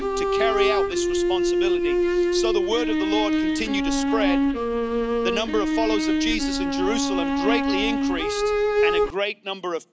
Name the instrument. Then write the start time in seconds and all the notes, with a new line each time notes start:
viola
0.00 G4
0.92 F4
2.71 D#4
3.66 C#4
4.54 A#3
5.48 D#4
6.38 C#4
8.18 G#4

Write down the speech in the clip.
to carry out this responsibility. So the word of the Lord continued to spread. The number of followers of Jesus in Jerusalem greatly increased, and a great number of